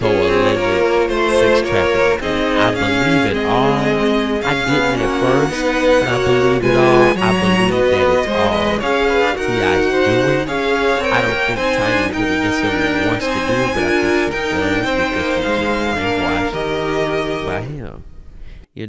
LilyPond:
<<
  \new Staff \with { instrumentName = "violin" } { \time 4/4 \tempo 4 = 109 cis''2 c''4 cis''4 | dis''4 f''4 dis''2 | f''4 fis''2. | gis''4 ais''4 dis''2 |
f''4 fis''2 f''4 | g''4 gis''4 g''2 | gis''2 g''2 | f''2 dis''2 | }
  \new Staff \with { instrumentName = "violin" } { \time 4/4 gis'4 ais'4 c''4 ais'4 | gis'1~ | gis'4 fis'4 b'4 cis''4 | b'4 cis''4 b'4 c''8 dis''8 |
cis''8 b'8 ais'4 c''4 cis''4~ | cis''4 c''4 ais'2 | c''4 ais'2 c''4~ | c''4 ais'2. | }
  \new Staff \with { instrumentName = "viola" } { \time 4/4 f'1 | dis'4 cis'4 c'2 | cis'2 dis'4 fis'4 | f'4 fis'2 gis'8 b'8 |
gis'4 fis'2 gis'4 | ais'4 dis'2.~ | dis'4 f'4 dis'2~ | dis'4 d'4 g'2 | }
  \new Staff \with { instrumentName = "cello" } { \time 4/4 cis'8 c'8 ais4 a4 ais4 | c'4 cis'4 gis2 | cis'8 b8 ais4 b4 ais4 | gis4 fis4 b4 gis4 |
cis'8. d'16 dis'2 cis'4 | c'8 ais8 c'8 d'8 dis'4 d'4 | c'4 d'4 dis'8 d'8 c'8 ais8 | gis4 ais4 dis2 | }
>>